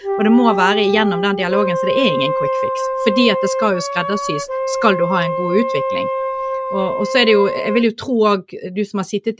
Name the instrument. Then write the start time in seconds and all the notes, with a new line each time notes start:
saxophone
0.00 G4
1.48 C5
3.71 C#5
4.47 C5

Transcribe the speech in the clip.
Og det må være gjennom den dialogen, så det er ingen quick fix. Fordi at det skal jo skreddersys, skal du ha en god utvikling. Og, og så er det jo, jeg vil jo tro òg, du som har sittet